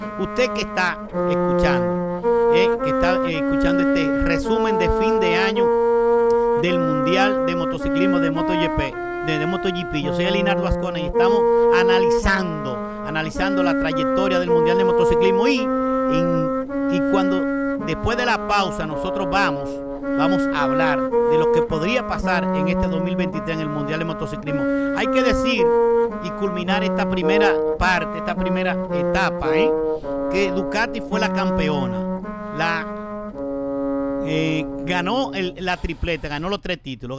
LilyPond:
\new Staff \with { instrumentName = "bassoon" } { \time 4/4 \tempo 4 = 54 gis4 f4 ais8 c'8 cis'4 | a4 ais4 c'4 cis'8 dis'8 | f'4 f4 ais4 gis4 | cis'8 c'8 ais4 c'4 cis'4 |
gis4 cis4 cis'8 c'8 ais8 gis8 | fis4 gis4 cis'8 c'8 ais8 gis8 | fis8 dis8 gis8 fis8 f8 dis8 cis4 | fis4 gis4 cis2 | }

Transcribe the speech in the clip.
Usted que está escuchando, eh, que está escuchando este resumen de fin de año del Mundial de Motociclismo de MotoGP. De, MotoGP. Yo soy Elinardo Ascona y estamos analizando, analizando la trayectoria del Mundial de Motociclismo y, y cuando después de la pausa nosotros vamos, vamos a hablar de lo que podría pasar en este 2023 en el Mundial de Motociclismo. Hay que decir y culminar esta primera parte, esta primera etapa, ¿eh? que Ducati fue la campeona. La eh, ganó la tripleta, ganó los tres títulos.